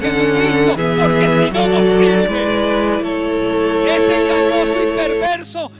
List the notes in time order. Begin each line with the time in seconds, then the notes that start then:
0.00 D3 C#4 A4 F#5
0.75 E3 B3 G#4 E5
1.49 F#3 F#4 A4 D5
2.27 G#3 E4 B4
3.00 A3 A4 C#5